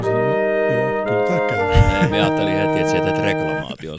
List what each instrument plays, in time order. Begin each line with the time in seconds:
0.00 tuba G3, trombone D#4, horn A#4, trumpet D#5
1.03 tuba G#3, horn C5, trumpet F5
1.55 tuba A#3, trombone D4, horn A#4
2.07 tuba D#3, trombone D#4, trumpet G5